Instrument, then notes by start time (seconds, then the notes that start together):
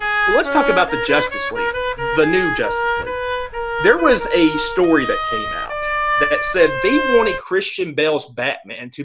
oboe
0.00 G#4
0.43 C#4
0.87 A#4
1.08 B4
1.30 C#5
1.54 A#4
1.73 B4
1.97 A#4
2.21 G#4
2.62 A#4
3.05 B4
3.53 A#4
3.98 B4
4.19 A#4
4.82 D#5
5.68 D5
6.57 C5